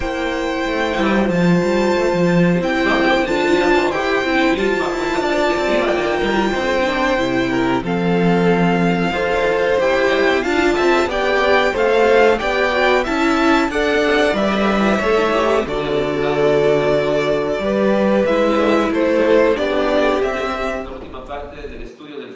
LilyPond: <<
  \new Staff \with { instrumentName = "violin" } { \time 4/4 \tempo 4 = 92 g''2 a''2 | g''4 a''4 g''4 a''4~ | a''4 g''2. | f''2. g''4 |
a''4 g''4 f''4 g''4 | a''4 fis''4 e''2 | d''1 | e''4 c''4 d''4 e''4 | }
  \new Staff \with { instrumentName = "violin" } { \time 4/4 c''1~ | c''1 | d''4. ais'8 c''4. ais'8 | a'2 c''2 |
f''8 e''8 d''4 c''4 d''4 | e''4 d''2 cis''4 | a'2. b'4~ | b'4 a'4 g'2 | }
  \new Staff \with { instrumentName = "viola" } { \time 4/4 e'2 f'2 | e'4 f'4 g'8 e'8 f'4~ | f'2~ f'8 d'8 e'4 | c'2 a'4 g'4 |
f'4 g'4 a'4 g'8 fis'8 | e'4 a'4 b'4 a'8 g'8 | fis'2. g'4 | e'2 d'4 c'4 | }
  \new Staff \with { instrumentName = "cello" } { \time 4/4 ais4 a8 g8 f8 g8 a16 f8. | c'4 d'4 e'8 c'8 f'8 e'8 | d'8 c'8 ais8 g8 c'4 c4 | f2 f'4 e'4 |
d'8 c'8 b4 a4 b4 | cis'4 d'4 g4 a4 | d2. g4 | gis4 a4 b4 c'4 | }
>>